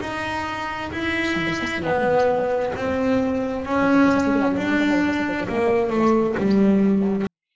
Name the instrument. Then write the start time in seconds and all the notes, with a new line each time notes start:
double bass
0.00 D#4
0.92 E4
1.82 B3
2.75 C4
3.64 C#4
4.56 D4
5.48 A#3
5.90 A3
6.37 G3